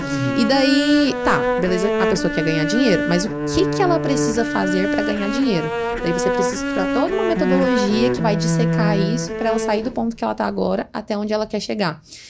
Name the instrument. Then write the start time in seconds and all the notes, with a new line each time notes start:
cello
0.00 C#4
0.53 D4
1.07 B3
1.66 A3
2.16 D4
3.28 D3
4.35 D4
5.17 C#4
5.42 A#3
5.98 B3
6.54 C#4
7.09 A3
7.36 F#3
7.62 B3
7.89 B2
8.18 E3
9.27 A3